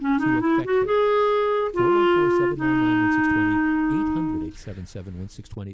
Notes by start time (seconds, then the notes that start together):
0.00 C#4
0.18 D#4
0.39 E4
0.64 F#4
0.85 G#4
1.73 F4
2.56 D#4